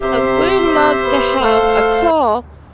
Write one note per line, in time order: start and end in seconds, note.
0.00 0.71 C3
0.00 1.40 G4
0.00 2.11 C5
0.00 1.39 E5
0.71 1.03 C4
1.03 1.38 B3
1.38 2.09 A3
1.38 2.11 A4
1.38 2.10 F5